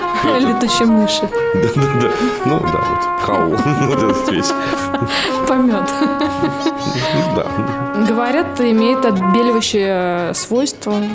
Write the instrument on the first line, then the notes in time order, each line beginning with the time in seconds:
trombone
0.00 F4
0.42 F#4
0.67 F4
0.87 D#4
1.30 A#4
1.76 G#4
2.39 F#4
2.62 F4
3.51 F#4
3.90 C4
4.37 C#4
5.25 C4
5.68 C#4
6.99 D#4
7.43 C#4
8.75 C4
9.20 F4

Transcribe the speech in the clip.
это, летучие мыши, Да, да, да. Ну да, вот каул. Вот этот весь. помет. Да. Говорят, имеет отбеливающее свойство,